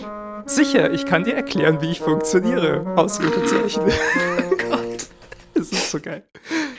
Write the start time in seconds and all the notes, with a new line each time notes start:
0.00 G#3
0.44 C#4
1.53 C#3
1.99 D#3
2.40 F3
2.84 F#3
3.08 G#3
3.26 A#3
3.71 D#3
4.12 F3
4.57 A#2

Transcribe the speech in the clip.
Sicher, ich kann dir erklären, wie ich funktioniere. Ausrufezeichen. oh Gott. Das ist so geil.